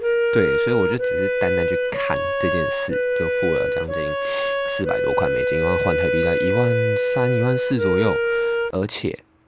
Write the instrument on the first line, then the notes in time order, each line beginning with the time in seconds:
clarinet
0.00 A#4
0.98 B4
1.94 C#5
2.90 B4
3.87 C#5
4.84 B4
7.76 A#4